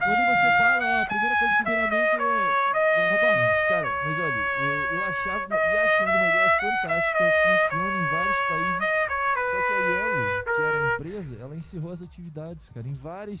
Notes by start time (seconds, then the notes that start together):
0.00 F5
0.80 F#5
1.09 G#5
1.65 E5
1.90 D#5
2.19 C#5
2.73 D#5
3.83 C#5
5.51 D#5
6.06 E5
6.59 F#5
6.88 E5
7.14 D#5
7.70 C#5
8.80 D#5
9.09 C#5
9.35 B4
10.46 A#4